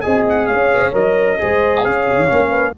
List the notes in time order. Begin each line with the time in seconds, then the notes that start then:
0.00 C4 G#4 D#5 G#5
0.28 F#5
0.46 C#5 F5
0.52 C#4
0.92 F#3 A#4 D#5
1.38 G#3 G#4 C5
1.84 C#4 C#5 F5
2.27 A#3 C#4
2.49 B4